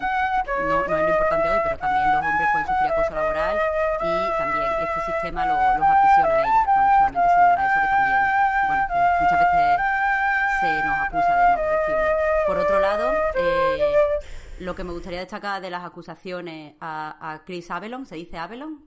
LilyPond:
\new Staff \with { instrumentName = "flute" } { \time 4/4 \tempo 4 = 135 fis''4 cis''4 dis''4 e''4 | fis''4 gis''4 fis''8 e''8 dis''4~ | dis''4 e''2. | fis''4 g''4 e''8 a''8 g''4 |
f''4 g''2. | f''2 g''2~ | g''4 f''4 dis''2 | d''4 dis''4 c''4 d''4 | }